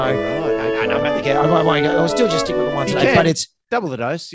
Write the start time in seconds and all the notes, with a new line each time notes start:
0.00 G#3 E4 B4 D5
0.41 A3 A4 C#5
0.83 B3 D4 D5
1.06 G#4
1.22 C#4 E4 A4 E5
1.64 D4 F#5
2.06 G#3 B4 E5
2.27 A#3 C#4 C#5
2.45 B3 D4 F#4 D5
2.69 E4 B4
2.89 F#3 F#4 C#5
3.09 A#4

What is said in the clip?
Oh, right. Okay. no, no, I think I might, might go. I'll still just stick with the one You today, but it's Double the dose.